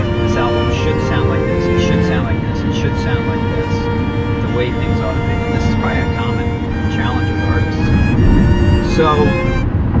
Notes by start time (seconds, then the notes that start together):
0.00 A#3 F4 A#4 D5
0.74 D#3 G4 C5
1.48 F3 F4 A4
1.88 D#4
2.22 A#3 D4 A#4
4.47 F5
6.70 D#4 G5
7.78 G#5
8.15 D4 F4 A#5
8.86 C4 C5 G#5
9.46 G5